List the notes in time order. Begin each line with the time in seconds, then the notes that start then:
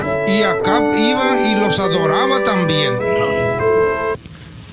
0.00 C#4 E4 A4 E5
0.61 D4 F#5
1.18 B3 G4 G5
1.50 A4
1.78 G3 G4 B4 D5
2.98 G#3 E4 E5
3.59 A3 A4 C5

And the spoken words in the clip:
Y Acab iba y los adoraba también. Amén